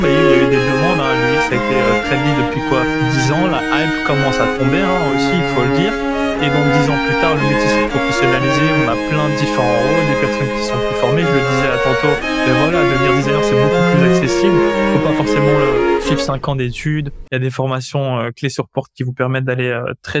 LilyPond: <<
  \new Staff \with { instrumentName = "violin" } { \time 4/4 \tempo 4 = 118 cis''4 gis''4 g''4 f''4~ | f''4 g''2 fis''4~ | fis''4 f''2. | dis''8 f''4 g''4 gis''4 f''8~ |
f''8 g''4 gis''2~ gis''8~ | gis''4 dis''4 f''4 fis''4 | gis''4 f''4 dis''4 f''8 dis''8 | cis''2 c''4 ais'8 c''16 cis''16 | }
  \new Staff \with { instrumentName = "violin" } { \time 4/4 gis'2 ais'4 c''4 | ais'1 | gis'1~ | gis'4. ais'4 c''4 cis''8~ |
cis''4. c''2~ c''8~ | c''2 cis''2 | dis''4 cis''4 c''2 | ais'2 gis'2 | }
  \new Staff \with { instrumentName = "viola" } { \time 4/4 f'4 dis'2. | d'4 dis'2.~ | dis'4 cis'2.~ | cis'2~ cis'8 dis'4 cis'8 |
f'8 dis'2.~ dis'8~ | dis'4 gis'2 ais'4 | dis'4 f'8 fis'8 gis'4. fis'8 | f'4 dis'2 f'8 cis'8 | }
  \new Staff \with { instrumentName = "cello" } { \time 4/4 cis'4 c'4 ais4 gis4 | ais4 dis2 dis'4 | c'4 cis'4 cis4. cis'8~ | cis'8 b4 ais4 gis4 ais8~ |
ais8 dis4 gis2~ gis8~ | gis2 cis'8 c'8 ais4 | c'4 cis'4 gis4 f4 | ais8 gis8 g8 dis8 gis8 ais8 cis'8 ais8 | }
>>